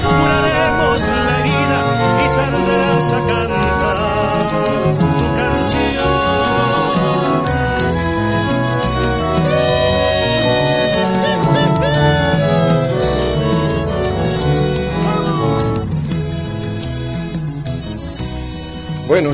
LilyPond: <<
  \new Staff \with { instrumentName = "clarinet" } { \time 4/4 \tempo 4 = 121 f''4 fis''4 gis''4 f''4~ | f''4 cis''2 fis''4 | dis''2 cis''2 | fis''2 dis''8 e''8 fis''4 |
gis''2 fis''8 e''8 d''4 | cis''4 b'4 cis''4 e''4 | fis''4 e''4 d''4 cis''4 | d''8 cis''8 b'2 a'4 | }
  \new Staff \with { instrumentName = "saxophone" } { \time 4/4 cis''2 dis''4 cis''4 | c''4 ais'2 cis''4~ | cis''4 c''4 gis'2 | fis'8 gis'8 ais'4 fis'4 b'4~ |
b'4 cis''2~ cis''8 b'8~ | b'8 ais'8 fis'4 a'2~ | a'4 gis'4 fis'4 e'4 | fis'2 e'2 | }
  \new Staff \with { instrumentName = "saxophone" } { \time 4/4 gis'4 ais'4 gis'2 | a'4 f'2 ais'4 | gis'4. fis'8 e'4. dis'8 | cis'2 b4. fis'8 |
e'2 fis'2~ | fis'8. e'16 d'4 fis'4 e'4 | d'8 cis'8 b4 a2~ | a2 gis4 cis'4 | }
  \new Staff \with { instrumentName = "double bass" } { \time 4/4 cis'4 c'8 ais8 c'4 cis'4 | f'4 ais2 fis4 | gis2 cis4 cis'8 b8 | ais8 gis8 fis4 b8 cis'8 dis'4 |
e'8 dis'8 cis'8 b8 ais4 b4 | fis4 b,4 fis4 cis4 | d4 e4 fis8 gis8 a8 gis8 | fis8 e8 d4 e4 a,4 | }
>>